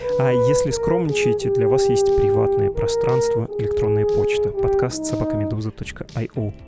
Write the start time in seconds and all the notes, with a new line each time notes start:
0.00 B4
0.69 A#4
1.05 G#4
1.39 G4
2.74 A#4
3.48 G#4
4.53 G4
4.88 D#4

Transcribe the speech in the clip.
А если скромничаете, для вас есть приватное пространство, электронная почта. Подкаст собакамедуза.io.